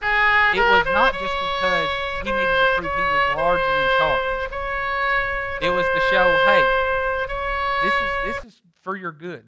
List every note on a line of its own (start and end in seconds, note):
0.01 0.56 G#4
0.56 0.84 A#4
0.85 1.12 C5
1.12 2.24 C#5
2.25 2.81 C5
2.83 3.36 C#5
3.36 4.48 C5
4.51 5.61 C#5
5.61 7.28 C5
7.28 8.40 C#5